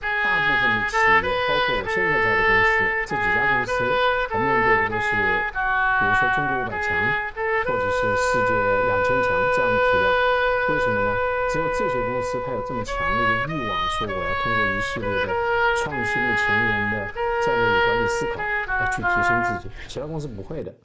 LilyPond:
\new Staff \with { instrumentName = "oboe" } { \time 4/4 \tempo 4 = 98 gis'4. a'8 b'4 a'4~ | a'4 gis'4 b'4 a'4 | gis'4 fis'2 gis'4 | a'8 b'2.~ b'8~ |
b'1~ | b'4 cis''4 dis''4 cis''4~ | cis''8 b'8 ais'4 gis'2 | ais'2 gis'8 fis'8 f'4 | }